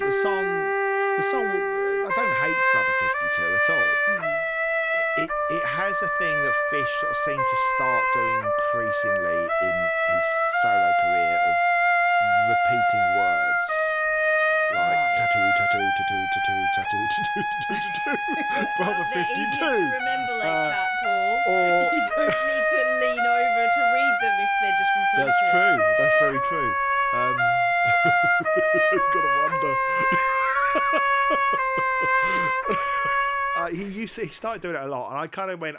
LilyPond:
\new Staff \with { instrumentName = "trumpet" } { \time 4/4 \tempo 4 = 57 g'2 c''4 d''4 | e''4 d''2 c''4 | d''4 e''4 f''2~ | f''4 dis''4 f''4 g''4 |
gis''2. fis''4 | f''4 dis''4 f''4 g''4 | f''8 dis''8 cis''4 f''4 dis''8 cis''8 | c''4 cis''4 c''4 cis''4 | }